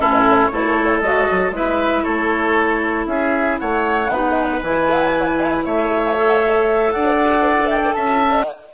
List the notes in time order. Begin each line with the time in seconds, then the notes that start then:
0.00 A2 C#4 E4 A4
0.46 A3 E4 A4 C#5
1.00 G#3 F#4 D#5
1.31 F#3
1.51 G#3 E4 B4 E5
2.03 A3 A4 C#5
3.06 C#4 G#4 E5
3.58 A3 C#5 F#5
4.09 B3 D#4 B4
4.62 E3 E4 G#5
5.64 A3 C#5 E5
6.16 A4
6.91 D4 D5 F#5
7.70 G5
7.93 C#4 E5 A5